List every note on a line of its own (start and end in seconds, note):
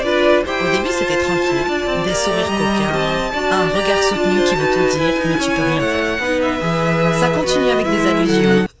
0.00 0.44 D4
0.00 0.45 F4
0.00 0.44 B4
0.00 0.41 D5
0.44 0.84 E4
0.44 0.86 G4
0.44 1.67 C5
0.44 0.84 G5
0.84 1.46 F4
0.84 2.09 F4
0.84 2.07 A5
1.46 1.67 E4
1.67 1.86 D4
1.67 2.49 D5
1.86 2.06 C4
2.08 2.29 A#3
2.08 3.33 G4
2.08 2.90 A#5
2.29 2.48 A3
2.48 2.89 G3
2.48 3.31 D#5
2.92 3.33 C4
2.92 3.74 A5
3.32 3.74 D4
3.32 3.73 F#4
3.32 4.35 D5
3.73 4.14 G4
3.73 4.13 G4
3.73 4.13 A#5
4.13 4.55 D4
4.13 4.55 F4
4.13 4.95 A5
4.36 4.56 C5
4.55 4.97 D#4
4.55 4.96 F#4
4.55 5.39 B4
4.96 6.19 E4
4.96 5.17 E4
4.96 5.79 G#5
5.17 5.38 D#4
5.38 5.58 C#4
5.38 6.21 C#5
5.58 5.79 B3
5.79 6.18 A3
5.79 6.40 F#5
6.18 6.59 B3
6.18 6.59 D#4
6.18 8.25 B4
6.41 7.44 E5
6.59 7.43 E3
6.59 7.42 G#4
7.43 7.85 B3
7.43 7.83 F#4
7.43 7.84 D#5
7.83 8.26 G#3
7.83 8.45 E4
7.83 8.25 E5
8.25 8.66 F#3
8.25 8.66 A4
8.25 8.66 F#5
8.47 8.66 D#4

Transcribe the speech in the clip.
Au début, c'était tranquille. Des sourires coquins, un regard soutenu qui veut tout dire, mais tu peux rien faire. Ça continue avec des allusions,